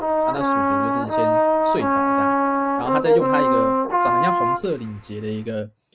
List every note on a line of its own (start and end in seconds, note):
0.00 0.35 D#4
0.37 1.07 C#4
1.07 1.78 D#4
1.78 2.84 C#4
2.86 3.03 C4
3.03 3.18 A#3
3.18 3.89 C4
3.90 4.61 F4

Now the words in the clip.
让他叔叔就是先睡着这样，然后他再用他一个长得像红色领结的一个